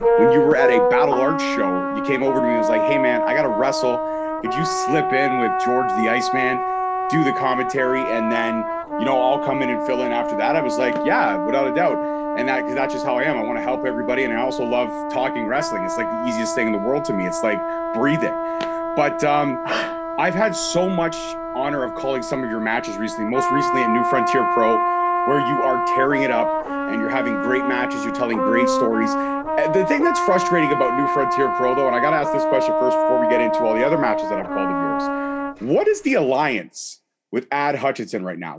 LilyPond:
\new Staff \with { instrumentName = "trombone" } { \time 4/4 \tempo 4 = 54 ais8 b8 cis'4 dis'2 | fis'2. e'4 | d'1~ | d'2 e'2~ |
e'1~ | e'4 f'2~ f'8 dis'8 | cis'4. c'8 cis'8 dis'8 f'4~ | f'4 dis'2 cis'4 | }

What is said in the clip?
When you were at a Battle Arts show, you came over to me and was like, hey, man, I got to wrestle. Could you slip in with George the Iceman, do the commentary, and then, you know, I'll come in and fill in after that? I was like, yeah, without a doubt and that that's just how I am. I want to help everybody, and I also love talking wrestling. It's like the easiest thing in the world to me. It's like breathing. But um, I've had so much honor of calling some of your matches recently. Most recently at New Frontier Pro, where you are tearing it up and you're having great matches. You're telling great stories. The thing that's frustrating about New Frontier Pro, though, and I got to ask this question first before we get into all the other matches that I've called of yours. What is the alliance with Ad Hutchinson right now?